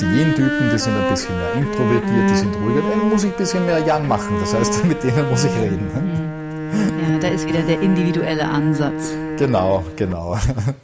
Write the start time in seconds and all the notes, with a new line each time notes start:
0.00 D#4
0.39 D4
0.79 C4
1.21 A#3
1.63 G#3
2.03 G3
2.43 G#3
3.22 A#3
4.06 G#3
4.86 A#3
5.65 D#3